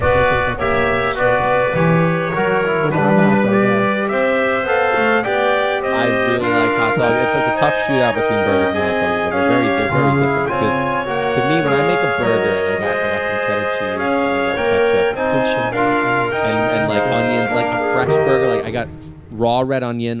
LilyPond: <<
  \new Staff \with { instrumentName = "trumpet" } { \time 4/4 \tempo 4 = 103 d''4 e''4 d''4 cis''4~ | cis''4 b'4 d''4 e''4 | f''4 g''4 dis''4 f''4 | g''4 gis''4 g''4 gis''4 |
f''2 gis''4 fis''4 | f''4 dis''2. | f''4 g''4 gis''4 f''4 | g''4 f''2 dis''4 | }
  \new Staff \with { instrumentName = "clarinet" } { \time 4/4 b'4 cis''4 b'2 | ais'4 b'2 c''4~ | c''4 d''4 c''4 ais'4~ | ais'4 c''8 cis''8 dis''2 |
cis''4 gis'4 cis''2~ | cis''2 c''2 | cis''2 c''4 ais'4~ | ais'4 c''4 ais'8 gis'8 g'4 | }
  \new Staff \with { instrumentName = "trombone" } { \time 4/4 fis'4 g'4 fis'4 g'4 | fis'8 e'8 d'4 g'2 | a'4 g'2 f'4 | dis'2 ais'4 gis'4~ |
gis'8 g'8 f'8 e'8 f'4 fis'4 | gis'4 ais'4 gis'2~ | gis'4 ais'4 dis'4 f'4 | dis'2 d'4 ais4 | }
  \new Staff \with { instrumentName = "double bass" } { \time 4/4 b4 ais4 b4 e4 | fis4 g2 c'4 | b8 a8 b4 c'4 d'4 | dis'2~ dis'8 cis'8 c'4 |
cis'4 cis4 c'4 ais4 | gis4 fis4 gis2 | cis'4 ais4 c'4 d'4 | dis'4 gis4 ais4 dis4 | }
>>